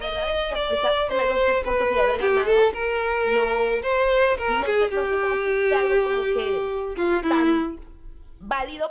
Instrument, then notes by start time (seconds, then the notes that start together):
violin
0.00 D#5
0.54 D5
1.09 C5
1.64 B4
2.20 G4
2.45 A4
2.73 A#4
3.82 C5
4.37 A#4
4.65 G#4
4.91 G4
6.96 F4
7.22 E4